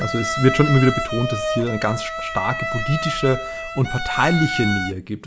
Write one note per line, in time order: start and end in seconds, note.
0.00 1.07 E5
1.07 1.62 D#5
1.66 3.83 E5
3.83 4.91 F#5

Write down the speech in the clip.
Also es wird schon immer wieder betont, dass es hier eine ganz starke politische und parteiliche Nähe gibt.